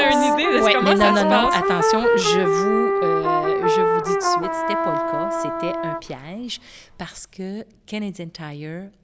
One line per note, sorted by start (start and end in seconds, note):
0.00 0.40 D4
0.43 0.99 G4
0.99 1.19 F4
1.20 1.41 D#4
1.41 1.61 F4
1.61 1.79 G4
1.79 1.99 A4
2.02 2.22 A#4
2.24 2.43 G#4
2.43 3.23 G4
3.23 3.43 F4
3.43 3.62 G4
3.62 4.02 A4
4.05 4.23 G4
4.23 4.43 F4
4.43 6.04 E4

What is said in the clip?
on a une idée de Ouais, comment mais non, ça non, se non, passe. attention, je vous, euh, je vous dis tout de suite, c'était pas le cas, c'était un piège parce que Canadian Tire